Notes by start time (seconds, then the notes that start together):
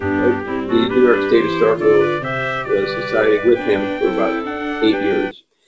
0.00 G2 B3 D4 G4
0.45 G3 C4 E4
0.66 F#4 A4
0.88 D4 G4 B4
1.31 E3 E4 C5
1.75 D3 F4 A4 D5
1.99 B4
2.20 C3 G4 C5 E5
2.64 G3 B4 D5
3.54 B3 D4 G5
4.01 C4 E4 A4
4.44 D4 F#5
4.88 G3 B4 G5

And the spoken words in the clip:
at the New York State Historical uh, Society with him for about 8 years.